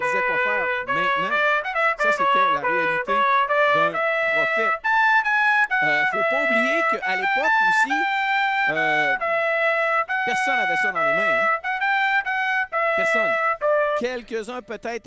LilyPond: \new Staff \with { instrumentName = "trumpet" } { \time 4/4 \tempo 4 = 137 b'2 cis''4 d''8. fis''16 | e''8 d''8 cis''4 b'4 cis''4 | d''4 e''2 a''4 | gis''4 fis''4 e''2 |
fis''8 g''8 a''4 g''2 | fis''4 e''2 fis''4~ | fis''4 e''4. fis''8 g''4 | fis''4 e''2 d''4 | }